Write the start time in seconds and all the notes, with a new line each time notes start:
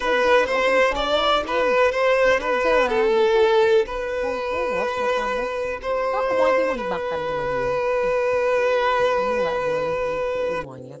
0.00 B4
0.46 C5
0.95 D5
1.47 B4
1.91 C5
2.40 B4
2.88 A4
3.86 B4
5.82 C5
6.77 B4